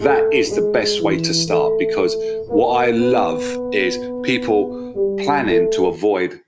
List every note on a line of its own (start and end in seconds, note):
0.00 0.48 A3
0.50 0.99 G#3
0.99 1.47 E3
1.47 2.47 A3
2.49 2.98 A#3
2.98 4.95 B3
4.95 5.44 G3
5.48 5.95 A3